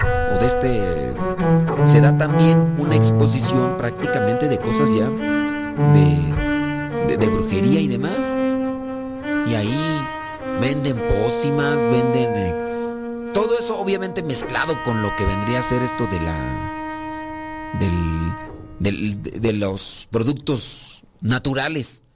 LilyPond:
\new Staff \with { instrumentName = "double bass" } { \time 4/4 \tempo 4 = 104 b2 fis8 e8 d4 | e4 a,4 fis4 b4 | a4 d'4 d4 d'4 | ais8 a8 g4 c'2 |
d'8. dis'4~ dis'16 c'4 ais4~ | ais1~ | ais4 dis'2.~ | dis'1 | }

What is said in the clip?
o de este se da también una exposición prácticamente de cosas ya de, de, brujería y demás. Y ahí venden pócimas, venden... Eh, todo eso obviamente mezclado con lo que vendría a ser esto de la... Del, de los productos naturales.